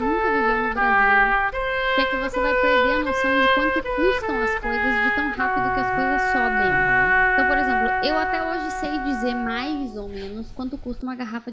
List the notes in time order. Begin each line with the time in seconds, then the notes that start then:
0.00 A4
0.75 G4
1.52 C5
2.33 B4
3.05 C5
3.84 B4
4.21 A4
4.62 G#4
5.37 F#4